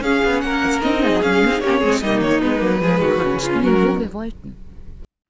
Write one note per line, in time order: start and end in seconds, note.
0.00 0.20 C#4
0.00 0.81 C#4
0.00 0.42 G#4
0.00 0.40 F5
0.24 0.43 B3
0.40 0.83 A#3
0.40 1.03 A#4
0.40 0.80 F#5
0.81 1.22 C4
0.81 1.21 D#4
0.81 1.22 D#5
1.03 1.63 G#4
1.22 1.42 C#4
1.22 1.51 C#4
1.22 1.60 F5
1.45 1.61 C4
1.51 1.61 D#4
1.60 1.81 A#3
1.60 1.83 C#4
1.60 1.79 G4
1.60 2.00 C#5
1.79 2.02 G#3
1.79 2.03 C4
1.79 1.99 G#4
2.00 2.21 G3
2.00 2.41 A#3
2.00 2.81 D#4
2.00 2.20 D#5
2.21 2.41 D#3
2.21 2.41 C#5
2.41 2.61 G#3
2.41 2.58 B3
2.41 3.61 B4
2.58 2.81 F#3
2.58 2.78 A#3
2.81 2.99 F3
2.81 3.21 G#3
2.81 3.01 G#4
2.99 3.19 D#3
2.99 3.41 F#4
3.21 3.61 C#3
3.21 4.05 C#4
3.43 3.62 F4
3.61 4.01 F#3
3.61 4.02 F#4
3.61 4.03 A#4